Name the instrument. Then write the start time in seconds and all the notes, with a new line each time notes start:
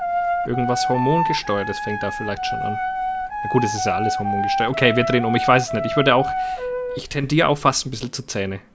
flute
0.00 F5
0.51 F#5
0.93 A5
1.42 G#5
2.34 F#5
3.29 G#5
3.75 F#5
4.23 G5
4.71 E5
5.18 F#5
5.66 E5
6.12 F#5
6.57 B4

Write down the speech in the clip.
irgendwas hormongesteuert, das fängt da vielleicht schon an. Na gut, es ist ja alles hormongesteuert. Okay, wir drehen um, ich weiß es nicht. Ich würde auch, ich tendiere auch fast ein bisschen zu Zähne.